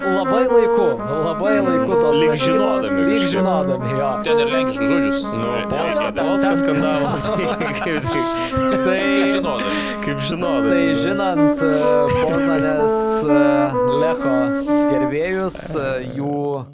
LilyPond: \new Staff \with { instrumentName = "bassoon" } { \time 4/4 \tempo 4 = 127 cis'8 c'8 ais4 gis4 cis'8 c'8 | ais4 c'4 cis'4 fis4 | gis4 ais8 c'8 cis'4 gis4~ | gis4 cis'2 gis4~ |
gis4 e'4 c'4 cis'4 | gis2 cis'2 | d'8 cis'8 b4 cis'4 a4 | d'4 b4 cis'4 d'4 | }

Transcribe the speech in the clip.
labai laiku, labai laiku tos lyg žinodami Lyg kažkaip. žinodami, jo. Ten ir lenkiškus žodžius. Nu, Jo, Polska, Polska ten skandalas. kaip, Tai, žinodami. kaip žinodami. tai nu. žinant e, Poznanės e, Lecho gerbėjus, e, jų